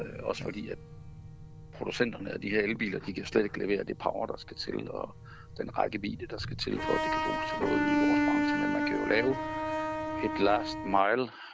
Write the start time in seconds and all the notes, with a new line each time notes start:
0.00 D#3
6.78 D#4
7.63 D4
9.30 D#4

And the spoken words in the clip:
Øh, også fordi, at producenterne af de her elbiler, de kan slet ikke levere det power, der skal til, og den rækkevidde, der skal til, for at det kan bruges til noget i vores branche. Men man kan jo lave et last mile